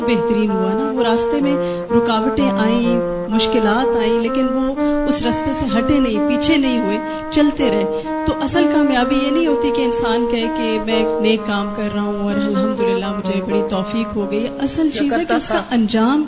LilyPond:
\new Staff \with { instrumentName = "bassoon" } { \time 4/4 \tempo 4 = 127 ais4 a4 ais4 f4 | ais8 a8 g4 f4 a4 | ais4 c'4 d'4 dis'4 | c'4 d'4 dis'2 |
dis4 dis'4 d'4 c'4 | ais2 dis'4 dis4 | gis2 cis'8 c'8 ais8 gis8 | fis8 dis8 gis4 cis2 | }